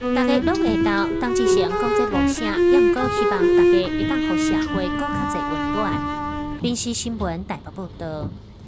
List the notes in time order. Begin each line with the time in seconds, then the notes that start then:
0.01 B3
0.41 E4
1.25 F#4
1.70 G#4
2.11 C#4
2.37 D#4
2.54 F4
2.97 G#4
3.39 F4
3.85 D#4
4.67 D4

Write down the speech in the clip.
大家拢会到当志成讲这无声，也毋过希望大家一旦互社会更较侪温暖。临时新闻台北报道。